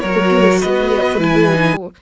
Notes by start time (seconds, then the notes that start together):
0.00 F#3 F#4 A#4 C#5
0.60 B3 B4 D#5
1.18 E3 E4 G#5
1.51 D#4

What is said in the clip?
купила себе футболку,